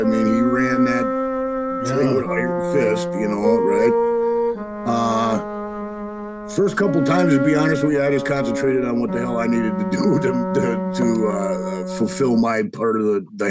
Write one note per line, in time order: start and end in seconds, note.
0.00 2.24 C4
2.24 3.38 F3
3.41 4.54 A#3
4.54 6.80 G#3
6.80 7.90 C#4
7.90 9.03 C#3
9.07 12.44 F#3